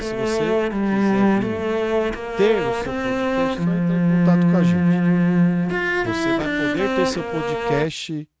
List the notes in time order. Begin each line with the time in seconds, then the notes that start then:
0.00 A3
0.71 G3
1.42 A3
2.14 A#3
2.85 C4
3.57 F3
5.69 F4
6.05 E4
6.43 D4
6.77 C4
7.15 A#3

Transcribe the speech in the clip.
se você quiser vir ter o seu podcast, só entrar em contato com a gente. Você vai poder ter seu podcast